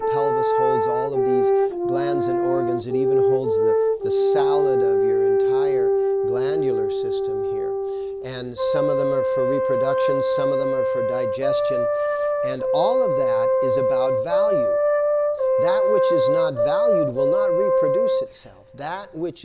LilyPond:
\new Staff \with { instrumentName = "horn" } { \time 4/4 \tempo 4 = 105 a'2 g'4 f'4~ | f'4 g'4 a'4 g'4~ | g'1~ | g'2. c''4~ |
c''1 | d''2 c''2~ | c''4 d''2 c''4~ | c''4 d''4 c''2 | }